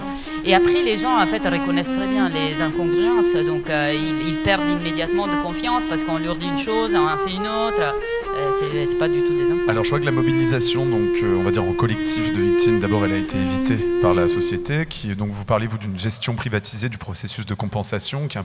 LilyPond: \new Staff \with { instrumentName = "viola" } { \time 4/4 \tempo 4 = 131 cis'8 dis'8 f'4 dis'4 cis'4 | c'4 cis'8 dis'8 f'2 | dis'2 d'8 dis'8 f'8 d'8 | dis'2 cis'8 dis'8 f'8 g'8 |
gis'4. ais'8 g'4 f'4~ | f'2 e'4 f'4~ | f'2 dis'4 f'4 | dis'4 c'4 f'2 | }